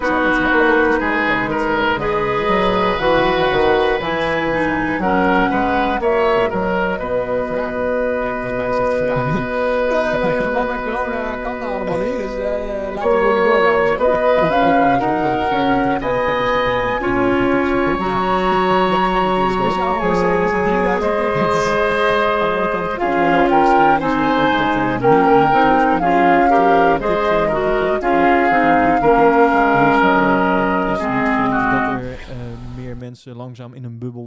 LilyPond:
<<
  \new Staff \with { instrumentName = "flute" } { \time 4/4 \tempo 4 = 60 b'2 dis''4 fis''4 | gis''4 fis''4 e''8 dis''4.~ | dis''1~ | dis''4 cis''4 dis''8 f''8 fis''4 |
gis''2 ais''2 | gis''4 dis''2 f''8 g''8 | gis''4 g''4 f''4 dis''4 | f''2 dis''2 | }
  \new Staff \with { instrumentName = "oboe" } { \time 4/4 fis'4 gis'8 ais'8 b'2~ | b'4 ais'8 b'8 cis''8 ais'8 b'4~ | b'1~ | b'4 cis''4 b'4 ais'4 |
dis''4 cis''2.~ | cis''4 c''2 gis'8 ais'8 | c''4 ais'4 gis'8 ais'8 c''8 ais'8 | gis'4 ais'2 gis'8 fis'8 | }
  \new Staff \with { instrumentName = "clarinet" } { \time 4/4 dis'2 gis'4 fis'4 | e'8 dis'8 cis'4 fis'2~ | fis'1~ | fis'1~ |
fis'4 f'4 fis'2 | gis'2. f'4 | dis'4 cis'8 dis'8 f'8 g'8 gis'8 fis'8 | f'8 dis'8 cis'2 c'4 | }
  \new Staff \with { instrumentName = "bassoon" } { \time 4/4 b8 ais8 gis4. fis8 e8 dis8 | e4 fis8 gis8 ais8 fis8 b4~ | b1~ | b4 ais4 b8 cis'8 dis'8 cis'8 |
b4 cis'4 fis2 | f8 fis8 gis2 cis'4 | c'8 gis8 ais8 c'8 cis'4 gis4 | cis'8 c'8 ais8 gis8 fis4 gis4 | }
>>